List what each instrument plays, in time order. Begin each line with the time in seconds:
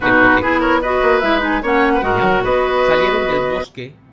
0.00 bassoon B2, clarinet D#4, oboe F#4, flute B4
0.40 bassoon B3, clarinet E4, oboe G#4
0.59 oboe A#4, flute C#5
0.82 clarinet F#4, oboe B4, flute D#5
1.02 bassoon A#3
1.20 bassoon G#3, clarinet E4, flute E5
1.39 clarinet D#4, flute G#5
1.62 bassoon A#3, clarinet C#4, oboe C#5, flute F#5
1.94 oboe B4
2.01 bassoon G#3, clarinet F#4, oboe A#4
2.21 bassoon F#3
2.43 bassoon B3, oboe B4, flute D#5